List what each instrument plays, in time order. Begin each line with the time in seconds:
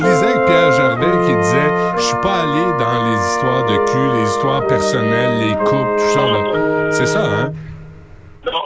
0.00 tuba A3, trombone C4, horn C5, trumpet F5
0.96 tuba F3, trombone F4, horn A4, trumpet D#5
1.93 tuba A#3, horn A#4, trumpet D5
3.65 tuba G#3
4.59 tuba G3, trombone D#4, trumpet D#5
5.58 tuba G#3, horn G#4, trumpet C5
6.52 tuba D#3, trumpet A#4